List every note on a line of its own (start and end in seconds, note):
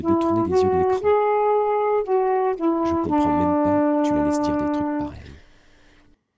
0.00 0.47 E4
0.47 0.99 F#4
1.00 2.04 G#4
2.04 2.55 F#4
2.55 3.07 E4
3.07 5.13 D4